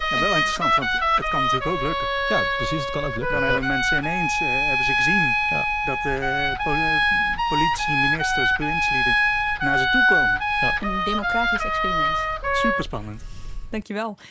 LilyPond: \new Staff \with { instrumentName = "oboe" } { \time 4/4 \tempo 4 = 150 dis''4. e''8 fis''8 e''8 dis''4 | cis''1 | b'4 fis''4 gis''2~ | gis''2.~ gis''8 fis''8~ |
fis''8 gis''2 ais''4 gis''8~ | gis''8 fis''4 gis''2~ gis''8 | fis''2 gis''4 dis''4 | f''4 dis''2 cis''4 | }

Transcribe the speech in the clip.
Ja, wel interessant, want het kan natuurlijk ook lukken. Ja, precies, het kan ook lukken. Dan Ja. hebben mensen ineens eh, hebben ze gezien dat eh, po- politie, ministers, bewindslieden naar ze toe komen. Een democratisch experiment. Super spannend. Dankjewel.